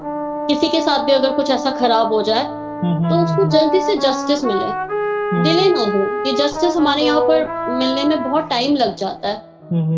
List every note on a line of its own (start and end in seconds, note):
0.00 3.02 D4
3.03 3.49 E4
3.49 3.95 D4
3.95 4.42 C#4
4.43 4.88 F#4
4.88 6.51 G#4
6.54 6.76 D#4
6.76 6.98 C#4
6.98 7.44 B3
7.45 8.38 E4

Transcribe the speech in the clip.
किसी के साथ भी अगर कुछ ऐसा खराब हो जाए तो उसको जल्दी से जस्टिस मिले। डिले ना हो। ये जस्टिस हमारे यहाँ पर मिलने में बहुत टाइम लग जाता है।